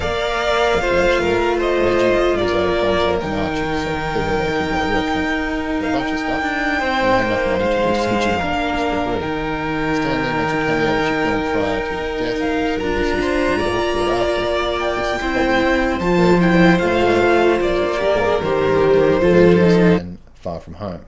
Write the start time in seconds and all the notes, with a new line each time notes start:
0.00 A#3 A#4 D5 F5
0.80 A3 F4 C5
1.20 A#4
1.57 C5 D#5
2.36 A#3 A#4 D5
3.20 D#3 D#4 G5
4.80 D#4
5.82 F5
5.99 G5
6.41 D4
6.78 C4 C5
7.22 A#3
7.59 G#3 F5
8.38 A#3 D4 A#4
9.20 D#3 D#4 G5
11.60 D#4
12.39 F5
12.79 D4 F4 A#5
13.20 C5
13.58 A#3 D5
14.79 G5
15.20 C4 E4 C5
16.00 F3 F4 A5
16.41 E4 G5
16.78 A3 F4 F5
17.61 A#3 D5
17.97 G4 A#4
18.21 G#4
18.42 D#3 G4 C5
19.21 F3 F4 A4
19.60 D#4